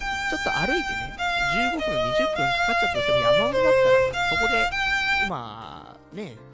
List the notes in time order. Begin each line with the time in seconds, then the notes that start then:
0.00 G5
1.17 F5
1.78 D#5
2.35 F5
2.94 D5
3.51 C5
4.13 F5
4.71 G5